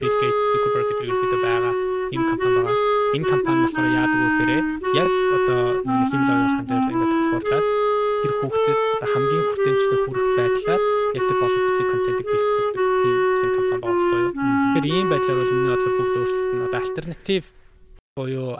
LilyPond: \new Staff \with { instrumentName = "clarinet" } { \time 4/4 \tempo 4 = 113 gis'2 fis'2 | e'8 fis'8 gis'4 fis'8 e'8 dis'4~ | dis'4 fis'2 c'8 cis'8~ | cis'8 c'8 e'4 gis'2 |
a'4 gis'4 g'4 fis'4 | gis'4 fis'2 gis'4 | fis'2 f'4 cis'4 | fis'1 | }